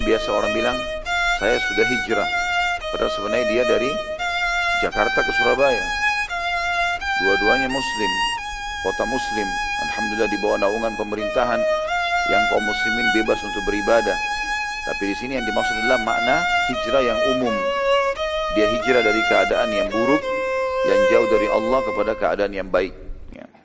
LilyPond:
\new Staff \with { instrumentName = "violin" } { \time 4/4 \tempo 4 = 86 dis''4. f''8 fis''4 f''4 | dis''2 f''4 g''4 | gis''4 f''4 g''4 ais''4 | gis''1 |
dis''4 f''4 fis''4 gis''4~ | gis''2 fis''4 f''4 | dis''4 cis''4 dis''4 f''4 | dis''8 cis''8 c''2. | }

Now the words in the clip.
biasa orang bilang, saya sudah hijrah. Padahal sebenarnya dia dari Jakarta ke Surabaya. Dua-duanya muslim, kota muslim. Alhamdulillah di bawah naungan pemerintahan yang kaum muslimin bebas untuk beribadah. Tapi di sini yang dimaksud adalah makna hijrah yang umum. Dia hijrah dari keadaan yang buruk, yang jauh dari Allah kepada keadaan yang baik. Ya.